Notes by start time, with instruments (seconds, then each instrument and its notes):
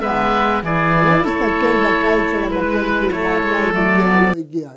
0.00 cello G#3, clarinet B3, oboe B4 E5
0.62 cello E3, clarinet E4, oboe G#4 D5
1.23 cello A3, oboe A4 C#5
2.48 cello G#3, oboe B4
3.11 cello A3, oboe A4 C#5
3.43 cello G#3
3.72 cello F#3, clarinet A3, oboe D5
4.03 clarinet B3